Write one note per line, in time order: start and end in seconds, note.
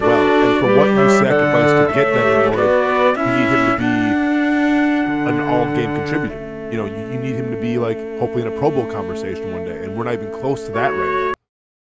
0.00 0.64 D4
0.00 0.63 F#4
0.00 0.60 A4
0.00 0.95 D5
0.60 1.27 G3
0.60 1.25 G4
0.60 0.92 B4
0.94 1.25 C#5
0.94 1.27 E5
1.25 1.90 D3
1.25 2.20 A4
1.25 1.91 D5
1.25 1.87 F#5
1.87 2.53 A3
1.87 2.55 C#5
1.87 2.50 E5
2.21 2.52 G4
2.52 3.15 B3
2.52 3.15 F#4
2.52 3.16 B4
2.52 3.16 D5
3.15 3.78 C#4
3.15 3.78 E4
3.15 11.34 A4
3.15 3.79 E5
3.79 5.05 D4
3.79 6.32 D4
3.79 6.31 F#5
5.06 6.29 D3
6.29 11.34 A3
6.29 10.73 C#4
6.29 10.72 E5
10.72 11.34 F#4
10.72 11.34 C#5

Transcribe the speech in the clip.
well. And for what you sacrificed to get Devin Lloyd, you need him to be an all game contributor. You know, you, you need him to be like hopefully in a Pro Bowl conversation one day. And we're not even close to that right now.